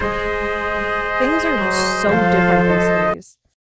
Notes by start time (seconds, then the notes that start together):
0.00 G#3 G#4 C5 D#5
1.58 F#3
2.10 F3 A4 F5
2.66 D#5